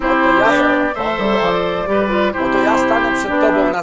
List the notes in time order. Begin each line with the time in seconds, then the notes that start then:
0.00 C4 E4 G4 C5
0.44 B3 D4 D5
0.94 A3 A4 C5 E5
1.18 G3
1.41 F3 D5
1.86 G3 G4 B4
2.08 F4
2.32 C3 E4 G4 C5
3.26 B3 D4 D5
3.51 E5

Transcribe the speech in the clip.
Oto ja- there upon the rock in Horeb. Oto ja stanę przed tobą na